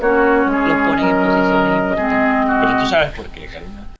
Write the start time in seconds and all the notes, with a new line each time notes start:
0.00 A#3 C#4 F#4 C#5
0.45 G#3
0.52 G#4
0.96 F#3 A#4 D#5
1.96 G#3 C4 G#4
2.47 F#4